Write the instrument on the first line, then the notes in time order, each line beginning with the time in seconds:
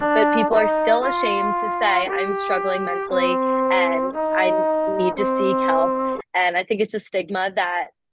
trombone
0.00 D4
0.54 D#4
1.02 F4
2.08 G4
3.10 C4
4.13 D#4
5.15 C4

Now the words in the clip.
But people are still ashamed to say, I'm struggling mentally and I need to seek help. And I think it's a stigma that